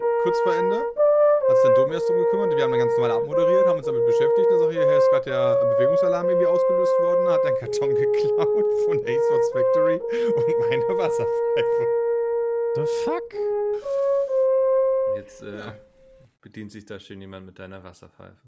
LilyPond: \new Staff \with { instrumentName = "horn" } { \time 4/4 \tempo 4 = 126 ais'2 d''4 c''4 | ais'2. c''4 | ais'2 c''4 cis''4~ | cis''4 c''2. |
gis'2. ais'4 | c''4 ais'2.~ | ais'1 | gis'4 cis''4 c''2 | }